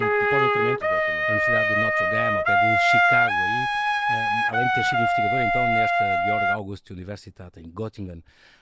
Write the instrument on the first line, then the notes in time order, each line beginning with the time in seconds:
trumpet
0.00 G#4
0.81 D#5
2.45 F5
3.27 G#5
4.52 F#5
4.93 F5